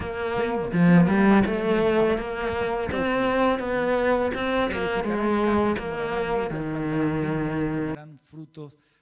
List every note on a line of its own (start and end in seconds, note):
0.00 0.71 A#3
0.72 1.07 F3
1.07 1.43 G3
1.46 2.17 A3
2.17 2.89 A#3
2.91 3.59 C4
3.59 4.31 B3
4.34 4.70 C4
4.71 5.03 A#3
5.03 5.76 G#3
5.78 6.50 A#3
6.50 7.95 D#3